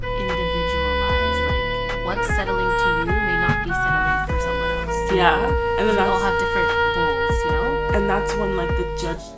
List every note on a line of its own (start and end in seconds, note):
0.02 2.15 B4
2.15 2.28 A#4
2.28 2.43 G#4
2.45 3.06 A#4
3.06 3.67 G#4
3.67 4.27 F#4
4.27 4.86 B4
4.86 9.15 A#4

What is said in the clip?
individualized. Like what's settling to you may not be settling for someone else. yeah know? and then we all have different goals, you know? and that's when like the judge